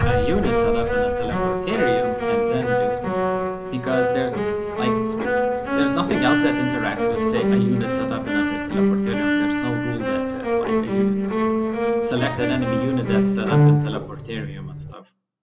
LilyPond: \new Staff \with { instrumentName = "double bass" } { \time 4/4 \tempo 4 = 138 b4 ais4 b4 fis4 | b4 ais4 b4 fis4~ | fis4 b4 gis4 a4 | b4 cis'4 d'2 |
ais8 a8 g4 c'4 d'4 | g4 d'2 c'4 | ais8 a8 g4 a4 ais4 | dis'8 d'8 c'4 g4 d4 | }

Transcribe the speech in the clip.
A unit set up in a teleportarium can then do because there's like there's nothing else that interacts with say a unit set up in a teleportarium. There's no rule that says like a you select an enemy unit that's set up in teleportarium and stuff.